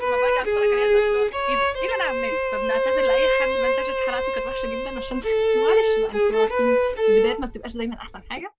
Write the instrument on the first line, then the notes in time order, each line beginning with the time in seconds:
violin
0.00 B4
0.44 G#4
1.32 C#5
1.74 C5
5.23 A4
6.12 G#4
6.33 A4
6.50 B4
6.97 A4